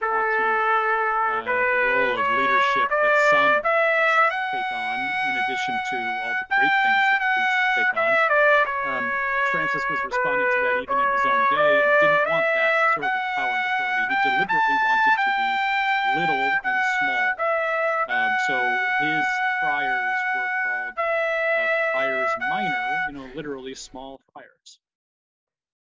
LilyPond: \new Staff \with { instrumentName = "trumpet" } { \time 4/4 \tempo 4 = 83 a'2 b'4 cis''4 | d''4 e''4 fis''2~ | fis''4 g''4 fis''4 e''8 d''8 | cis''2 b'4 cis''4 |
d''4 e''4 fis''4. g''8 | a''4 g''2 fis''4 | e''4 fis''2.~ | fis''4 e''2 fis''4 | }